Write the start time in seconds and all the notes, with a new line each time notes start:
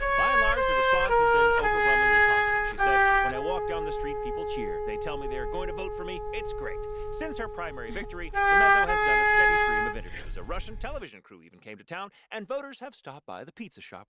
0.00 C#5
0.55 C5
1.09 A#4
1.62 G#4
2.78 G4
3.32 G#4
8.32 G4
8.86 G#4